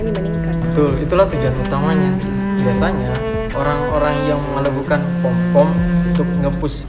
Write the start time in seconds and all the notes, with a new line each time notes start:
0.02 E3
1.30 A3
1.57 G3
1.75 F#3
2.22 G3
3.05 A3
3.53 B3
3.95 C4
4.39 C3
4.86 F3